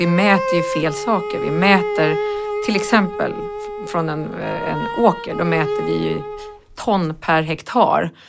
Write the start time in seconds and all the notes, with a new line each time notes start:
0.00 C5
0.83 G#4
4.41 A#4
5.28 G#4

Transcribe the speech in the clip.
Vi mäter ju fel saker. Vi mäter till exempel från en, en åker, då mäter vi ju ton per hektar.